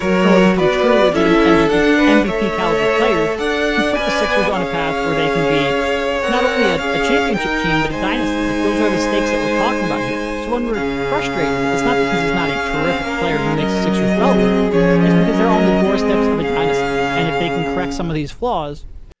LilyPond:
<<
  \new Staff \with { instrumentName = "violin" } { \time 4/4 \tempo 4 = 106 cis''4 d''4 e''4 fis''4 | e''2 fis''4 gis''4 | f''2. fis''4 | f''4 g''4 gis''2~ |
gis''2. f''4~ | f''1 | dis''2 cis''8 dis''4.~ | dis''4 f''2. | }
  \new Staff \with { instrumentName = "violin" } { \time 4/4 ais'4 b'4 a'4. b'8 | cis''2 d''2 | cis''1~ | cis''4 ais'4 c''2~ |
c''2. gis'4~ | gis'2. ais'4~ | ais'4 gis'2 ais'4 | gis'1 | }
  \new Staff \with { instrumentName = "viola" } { \time 4/4 fis'2 e'4 d'4 | a'2. b'4 | gis'2. ais'4 | gis'4 dis'2.~ |
dis'2. cis'4~ | cis'1~ | cis'4 c'4 cis'2 | c'4 cis'2. | }
  \new Staff \with { instrumentName = "cello" } { \time 4/4 fis4 b4 cis'4 d'4 | a2 d'4 cis'8 b8 | cis'2. c'4 | cis'4 dis'4 gis2~ |
gis2. cis4~ | cis2 cis'8 c'8 ais8 gis8 | fis2 f4 fis4 | gis4 cis2. | }
>>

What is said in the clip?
in order to become true, legitimate MVP MVP caliber players to put the Sixers on a path where they can be not only a, a championship team but a dynasty. Like those are the stakes that we're talking about here. So when we're frustrated, it's not because he's not a terrific player who makes the Sixers relevant. It's because they're on the doorsteps of a dynasty. And if they can correct some of these flaws,